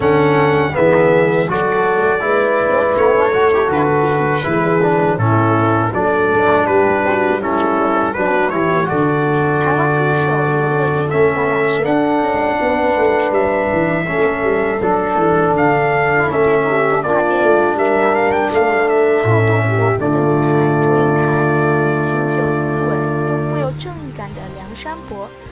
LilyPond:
<<
  \new Staff \with { instrumentName = "trumpet" } { \time 4/4 \tempo 4 = 81 fis''4 e''4 d''2 | cis''4 b'2 a'4 | d''4 b'4 a'4 b'8 cis''8 | d''2. e''4 |
fis''2 e''2 | a'4 f''4 e''4 d''4 | e''8 f''16 g''16 f''8 e''4. d''4~ | d''1 | }
  \new Staff \with { instrumentName = "horn" } { \time 4/4 a'4 gis'4 a'4 b'4~ | b'8 a'4. gis'4 e'4 | a'4 g'8 fis'8 e'4 fis'8 g'8 | a'1~ |
a'4 b'2 a'4~ | a'2~ a'8 g'8 f'4 | ais'4 a'4. g'8 f'4~ | f'1 | }
  \new Staff \with { instrumentName = "trombone" } { \time 4/4 cis'4 b4 fis'4 e'4~ | e'8 fis'16 g'16 fis'4 e'8 d'8 cis'4 | d'2 cis'4 d'8 e'8 | fis'2. cis'4 |
d'2. cis'4 | d'2 cis'4 d'4~ | d'2 cis'4 a4~ | a1 | }
  \new Staff \with { instrumentName = "tuba" } { \time 4/4 d4 e4 fis4 gis4 | a4 d4 e4 a,4 | fis4 g2 fis8 e8 | d2. a4 |
d'8 cis'8 b8 a8 g8 e8 a8 g8 | fis8 e8 d4 a4 ais8 a8 | g4 a4 a,4 d4~ | d1 | }
>>